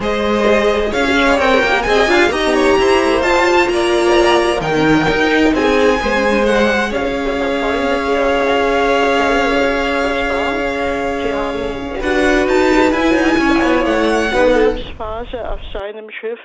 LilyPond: <<
  \new Staff \with { instrumentName = "violin" } { \time 4/4 \tempo 4 = 130 dis''2 f''4 g''4 | gis''4 ais''2 a''4 | ais''2 g''2 | gis''2 fis''4 f''4~ |
f''1~ | f''1~ | f''2 fis''4 a''4 | gis''2 fis''2 | }
  \new Staff \with { instrumentName = "violin" } { \time 4/4 c''2 cis''2 | dis''8 f''8 dis''8 cis''8 c''2 | d''2 ais'2 | gis'4 c''2 cis''4~ |
cis''1~ | cis''1~ | cis''2 b'2~ | b'4 cis''2 b'8 a'8 | }
  \new Staff \with { instrumentName = "viola" } { \time 4/4 gis'2. ais'4 | gis'8 f'8 g'2 f'4~ | f'2 dis'2~ | dis'4 gis'2.~ |
gis'1~ | gis'1~ | gis'2 fis'2 | e'2. dis'4 | }
  \new Staff \with { instrumentName = "cello" } { \time 4/4 gis2 cis'4 c'8 ais8 | c'8 d'8 dis'4 e'4 f'4 | ais2 dis4 dis'4 | c'4 gis2 cis'4~ |
cis'1~ | cis'1~ | cis'2 d'4 dis'4 | e'8 dis'8 cis'8 b8 a4 b4 | }
>>